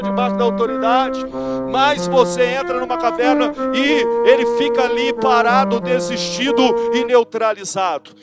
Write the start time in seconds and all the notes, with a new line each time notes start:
0.00 G3
0.64 C4
1.30 C3
1.95 F3
2.57 F4
2.87 E4
3.21 D4
3.56 C4
3.86 A#3
5.16 A3
5.48 G3
5.80 F3
6.45 A#3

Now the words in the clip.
debaixo da autoridade, mas você entra numa caverna e ele fica ali parado, desistido e neutralizado.